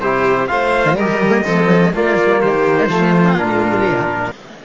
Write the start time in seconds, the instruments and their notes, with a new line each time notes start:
0.00 cello C3, trombone E4, violin G4, trumpet C5
0.47 cello A3, trombone F4, violin C5, trumpet F5
0.94 cello G3, trombone G4, violin A#4, trumpet D#5
1.45 cello F3, trombone C4, violin A4
1.93 cello A#3, trombone A#3, violin F4, trumpet D5
2.41 cello D#3, violin G4, trumpet C5
2.88 cello F3, trombone A3, violin F4
3.36 cello A#2, trombone D4, trumpet A#4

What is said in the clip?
فهمتم فلسفة الناس ولا الشيطان يمليها.